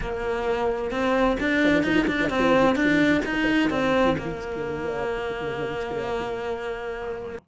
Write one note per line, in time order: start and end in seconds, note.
0.01 0.90 A#3
0.90 1.36 C4
1.40 1.83 D4
1.83 2.06 D#4
2.07 2.29 D4
2.29 2.75 C4
2.75 3.21 D4
3.25 3.70 D#4
3.70 4.16 C4
4.17 7.39 A#3